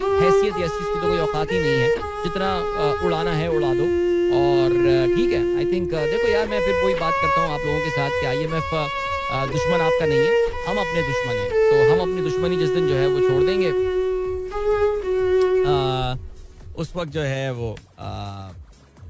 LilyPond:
\new Staff \with { instrumentName = "viola" } { \time 4/4 \tempo 4 = 120 g'4 gis'2 ais'4 | gis'2. f'4~ | f'1 | ais'4 b'4 cis''4 b'4~ |
b'4 cis''2 b'4 | ais'4 b'2 a'4 | fis'1~ | fis'4 gis'4 fis'2 | }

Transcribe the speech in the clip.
हैसियत या इस चीज़ की तो कोई औकात ही नहीं है। जितना उड़ाना है उड़ा दो। और ठीक है आई थिंक देखो यार मैं फिर वही बात करता हूँ आप लोगों के साथ कि आई एम एफ़ दुश्मन आपका नहीं है। हम अपने दुश्मन हैं। तो हम अपनी दुश्मनी जिस दिन जो है वो छोड़ देंगे। आ, उस वक्त जो है वो आई